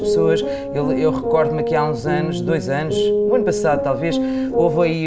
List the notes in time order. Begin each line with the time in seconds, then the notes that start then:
0.00 G#3
0.41 C#4
0.81 C4
1.23 A#3
2.05 F3
2.45 F#3
2.89 G#3
3.72 C#4
4.09 C4
4.52 A#3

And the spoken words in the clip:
pessoas, eu, eu recordo-me que há uns anos, dois anos, o ano passado talvez, houve aí